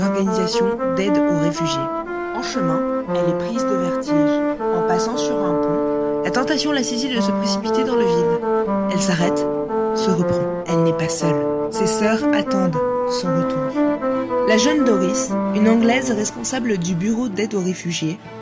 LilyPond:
\new Staff \with { instrumentName = "bassoon" } { \time 4/4 \tempo 4 = 118 g8 a8 ais8 c'8 d'4 e'4 | f'4 c'4 f4 c'4 | d'4 a4 d2~ | d2 g4 a8 ais8~ |
ais8 a8 g4 d4 a4 | f4 e4 d4 a4 | d'8 c'8 b4 c'4 d'8 c'8 | b4 c'4 g4 c4 | }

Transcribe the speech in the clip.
organisation d'aide aux réfugiés. En chemin, elle est prise de vertige. En passant sur un pont, la tentation la saisit de se précipiter dans le vide. Elle s'arrête, se reprend. Elle n'est pas seule. Ses sœurs attendent son retour. La jeune Doris, une Anglaise responsable du bureau d'aide aux réfugiés,